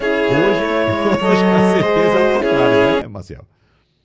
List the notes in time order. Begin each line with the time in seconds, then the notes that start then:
0.00 C#4 E4 G#4 C#5
0.32 B3
0.57 A3 C#5
0.89 G#3
1.20 F#3 A4 D#5
1.81 G#3 G#4 C5
2.12 F#4
2.39 C#4 E4 G#4 C#5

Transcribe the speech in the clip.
Hoje, eu acho que a certeza é o contrário, né, Marcel?